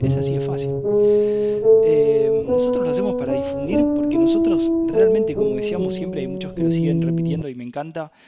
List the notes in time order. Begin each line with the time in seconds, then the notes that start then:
0.01 C#3
0.83 G#3
1.62 A3
2.47 B3
3.27 C#4
3.71 D4
4.12 E4
4.93 A3
5.36 G#3
5.76 F#3
6.56 E3